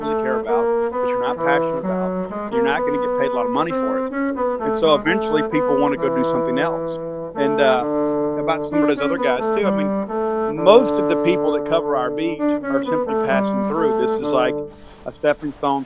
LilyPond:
\new Staff \with { instrumentName = "bassoon" } { \time 4/4 \tempo 4 = 131 a4 ais4 b4 e4 | fis4 gis8 ais8 b2 | c'4 cis'8 b8 a8 gis8 a4 | b4 e2. |
a4 d2 d'8 cis'8 | b8 a8 g4 a4 d4~ | d2. d'8 cis'8 | b8 a8 g4 a4 d4 | }